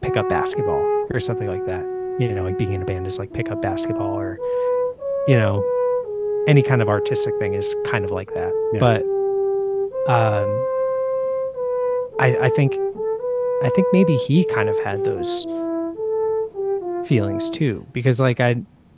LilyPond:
\new Staff \with { instrumentName = "horn" } { \time 4/4 \tempo 4 = 109 fis'4 gis'4 fis'2~ | fis'2 e'2 | b'4 cis''4 b'4 gis'4~ | gis'2. a'4 |
g'2 c''2~ | c''4 b'4 a'4 g'8 a'8 | b'2 a'4 g'8 f'8 | e'4 a'4 g'8 f'8 e'4 | }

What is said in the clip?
pick up basketball or something like that, you know, like being in a band is like pick up basketball or, you know, any kind of artistic thing is kind of like that. Yeah. But um, I I think I think maybe he kind of had those feelings too because like I